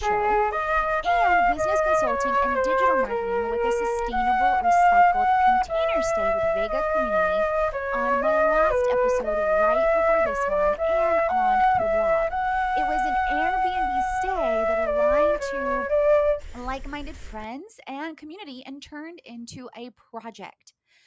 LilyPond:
\new Staff \with { instrumentName = "flute" } { \time 4/4 \tempo 4 = 117 gis'4 dis''4 f''4 dis''4 | cis''4 c''4 ais'2 | fis''4 f''4 fis''4 e''4~ | e''4 dis''2 cis''4 |
dis''4 b'4 dis''4 e''4 | cis''8 d''8 e''4 fis''4 e''4 | fis''1 | e''4 d''4 cis''4 d''4 | }